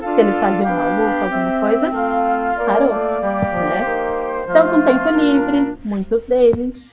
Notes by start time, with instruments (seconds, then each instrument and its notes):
0.00 bassoon D4, clarinet F4, oboe A4, flute F5
0.63 bassoon B3, clarinet D4, oboe G4
1.29 clarinet C4, bassoon C4, flute E5
1.91 bassoon A3, oboe F4, flute F5
2.55 clarinet A#3, bassoon A#3, flute D5
2.89 bassoon A3
3.21 bassoon G3, oboe G4
3.51 bassoon F3
3.81 bassoon D#3, flute C5
4.46 bassoon F3, clarinet A3, oboe F4
5.11 bassoon A#2, clarinet D4, flute A#4